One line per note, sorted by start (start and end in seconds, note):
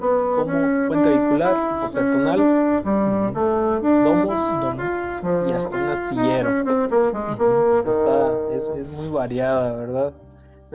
0.00 0.45 B3
0.45 0.91 C#4
0.91 1.39 D4
1.43 1.91 E4
1.92 2.35 C#4
2.35 2.82 D4
2.84 3.31 G3
3.34 3.81 A3
3.81 4.27 D4
4.27 4.75 E4
4.77 5.22 F4
5.22 5.69 F3
5.71 6.15 F4
6.15 6.39 D#4
6.41 6.65 C#4
6.65 6.88 C4
6.90 7.12 A#3
7.12 7.36 G#3
7.37 7.84 A#3
7.84 8.79 D#3